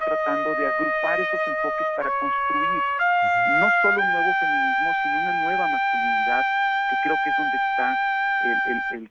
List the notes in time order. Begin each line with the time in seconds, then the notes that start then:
0.00 D#5
2.00 C#5
2.99 F5
3.98 G5